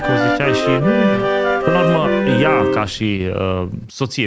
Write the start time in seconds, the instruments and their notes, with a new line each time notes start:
0.00 cello B3, clarinet D4 D5 G5
0.19 clarinet F5
0.40 cello C4, clarinet D#4 G4 D#5
0.61 clarinet F4 A4
0.79 cello G3, clarinet G4 B4 D5
1.18 cello B3, clarinet D5 G5
1.42 clarinet F5
1.61 cello C4, clarinet C5 D#5
2.00 cello G3, clarinet F4 B4 D5
2.24 clarinet D#4 C5
2.41 cello C3, clarinet G4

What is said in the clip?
cum ziceai, și nu... Da. Până la urmă, ea, ca și uh, soție,